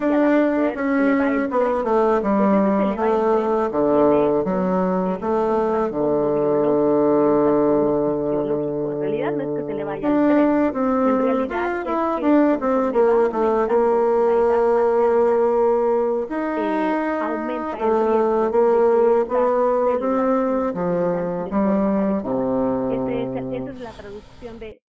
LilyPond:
\new Staff \with { instrumentName = "bassoon" } { \time 4/4 \tempo 4 = 81 d'4 cis'4 b8 a8 g4 | a4 d4 fis4 a4 | d1~ | d4. d'4 c'4 f'8 |
e'8 d'8 c'8 ais8 a8 ais4.~ | ais2 dis'2 | a4 ais4 b4 c'4 | f4 g4 c2 | }